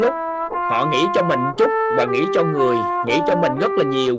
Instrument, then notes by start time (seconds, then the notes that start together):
trombone
0.00 E4
0.52 F4
1.58 A4
2.06 G4
2.56 F4
3.09 D4
3.56 G4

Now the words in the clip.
lúc họ nghĩ cho mình chút và nghĩ cho người, nghĩ cho mình rất là nhiều